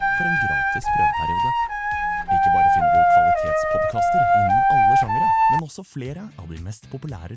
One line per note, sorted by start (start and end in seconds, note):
0.00 0.81 G5
0.84 1.11 G#5
1.11 1.67 A#5
1.68 2.24 G#5
2.27 2.80 G5
2.80 3.35 F5
3.35 3.91 D#5
3.94 4.48 F5
4.48 5.04 G5
5.07 5.59 A5